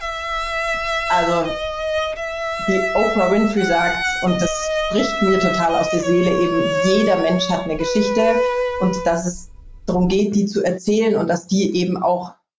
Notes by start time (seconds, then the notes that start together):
0.00 E5
1.44 D#5
2.15 E5
3.56 F#5
4.26 D#5
4.97 E5
5.69 D#5
6.02 C#5
7.78 B4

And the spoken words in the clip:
also die Oprah Winfrey sagt, und das spricht mir total aus der Seele, eben jeder Mensch hat eine Geschichte und dass es darum geht, die zu erzählen und dass die eben auch